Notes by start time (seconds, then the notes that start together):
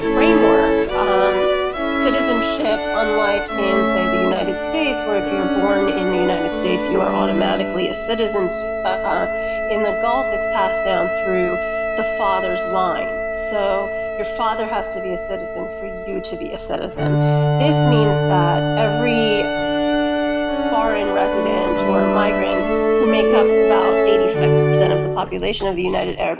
0.00 A3 C#4 E4 A4
0.87 B3 F#4 B4 D5
1.72 C#4 E4 A4 E5
2.63 D4 F#5
3.47 A3 C#4 E5
4.36 D4 F#5
5.24 C#4
6.09 B3 B4
6.51 A3
6.97 G3 E5
7.83 A3 C#4 A4
16.95 D3 D4 F#5
19.61 D4
20.47 C#4
20.87 B3 B4
21.31 A3
21.76 G3 E5
22.61 A3 A4
23.04 C#4 D5
23.29 B3
23.48 C#4 E5
24.34 D3 F#4 D5